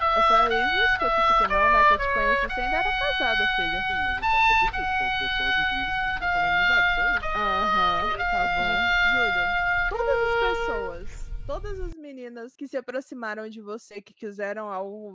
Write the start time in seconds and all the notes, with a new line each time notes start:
0.00 E5
0.49 F#5
0.98 E5
1.49 D5
1.98 C#5
2.48 F#5
4.21 A5
4.73 F#5
6.21 F5
7.21 D#5
8.18 F5
9.93 A#4